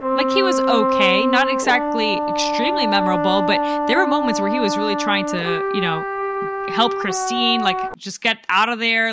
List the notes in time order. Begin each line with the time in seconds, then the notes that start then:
0.00 C4
1.68 D4
5.44 G4
7.08 F#4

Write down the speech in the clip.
Like he was okay, not exactly extremely memorable, but there were moments where he was really trying to, you know, help Christine, like just get out of there.